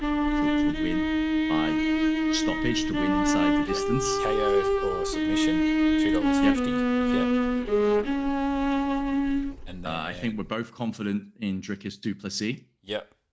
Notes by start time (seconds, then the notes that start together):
0.00 D4
0.73 D#4
2.93 D4
3.67 G4
5.13 D#4
6.21 C#4
6.55 B3
7.67 G#3
8.05 C#4